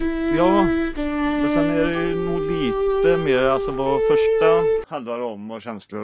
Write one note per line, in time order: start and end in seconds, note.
0.00 0.94 E4
0.96 1.93 D4
1.94 3.85 G4
3.85 4.82 A4